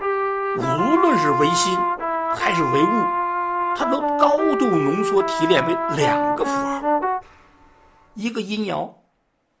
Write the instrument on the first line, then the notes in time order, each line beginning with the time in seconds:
trombone
0.00 G4
0.61 E4
0.78 F4
1.99 E4
2.39 F4
3.79 E4
3.99 D4
4.37 G4
5.18 E4
5.99 D4
6.42 C#4
6.81 D4
7.01 F#4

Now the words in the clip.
无论是唯心还是唯物，他都高度浓缩提炼为两个符号，一个阴爻，